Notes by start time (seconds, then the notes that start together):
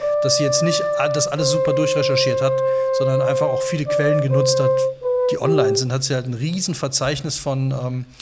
0.00 D5
1.36 C5
3.85 D5
4.29 C5
5.01 B4
5.42 G4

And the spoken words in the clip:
dass sie jetzt nicht das alles super durchrecherchiert hat, sondern einfach auch viele Quellen genutzt hat, die online sind, hat sie halt ein Riesenverzeichnis von ähm,